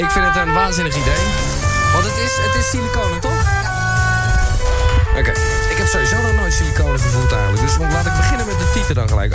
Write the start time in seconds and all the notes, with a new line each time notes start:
0.00 G4
0.45 A4
0.67 B4
0.88 C5
1.60 D5
2.06 C5
2.75 B4
3.22 A4
3.44 G4
3.64 F#4
4.59 B4
5.05 A4
6.85 B4
7.00 C#5
7.12 B4
7.55 A4
7.82 G4
8.03 F#4
8.46 B4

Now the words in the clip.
Ik vind het een waanzinnig idee. Want het is, het is siliconen, toch? Ja. Oké. Okay. Ik heb sowieso nog nooit siliconen gevoeld eigenlijk. Dus laat ik beginnen met de titel dan gelijk.